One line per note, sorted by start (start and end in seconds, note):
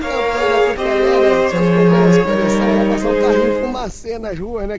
0.00 0.75 A#3
0.00 0.37 A#4
0.00 0.76 C#5
0.00 0.76 F5
0.37 0.75 G#4
0.76 1.51 C4
0.76 1.52 G4
0.76 1.89 C5
0.76 1.49 D#5
1.49 2.24 F3
1.49 2.25 G#4
1.49 2.99 C#5
1.89 2.07 A#4
2.10 2.27 G#4
2.24 2.99 G3
2.24 3.75 D#4
2.24 3.01 A#4
3.00 3.76 G#3
3.00 3.76 G#4
3.00 3.75 C5